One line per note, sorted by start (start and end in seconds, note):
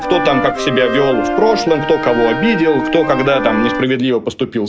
0.00 0.52 B3
0.00 0.53 D4
0.00 0.54 D5
0.00 0.28 G5
0.31 0.56 F5
0.52 1.07 C4
0.52 1.08 G4
0.52 1.36 C5
0.52 1.11 D#5
1.09 1.64 D4
1.09 1.65 F4
1.09 1.65 F5
1.36 3.01 A#4
1.65 3.30 D#4
1.65 2.18 D#4
1.65 3.84 G5
2.18 2.73 D#3
2.74 3.29 D#4
3.01 3.29 C5
3.29 3.84 B3
3.29 3.84 D4
3.29 3.84 D5